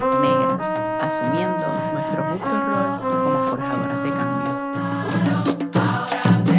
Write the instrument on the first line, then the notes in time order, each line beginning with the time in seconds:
trombone
0.00 C4
0.58 D#4
2.42 C#4
3.01 C4
3.57 C#4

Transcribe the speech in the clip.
Negras, asumiendo nuestro justo rol como forjadoras de cambio.